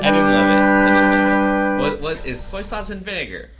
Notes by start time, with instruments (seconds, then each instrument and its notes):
0.00 bassoon G3, clarinet D4, oboe G4, flute B4